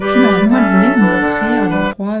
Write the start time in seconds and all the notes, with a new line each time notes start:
0.00 G3 G4 B4 D5
0.49 C#4 A4 E5
0.72 F#3
0.95 E3 D4 F#5
1.19 D3
1.69 G3 B4